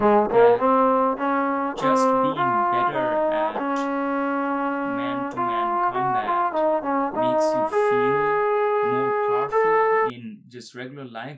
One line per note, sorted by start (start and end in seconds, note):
0.00 0.29 G#3
0.31 0.58 A#3
0.58 1.17 C4
1.17 1.76 C#4
1.81 2.36 C4
2.36 2.93 F4
2.93 3.53 D#4
3.58 5.36 C#4
5.36 5.94 F4
5.94 6.23 F#4
6.26 6.52 F4
6.52 6.82 D#4
6.82 7.12 C#4
7.14 7.71 D#4
7.71 9.49 G#4
9.51 10.10 A4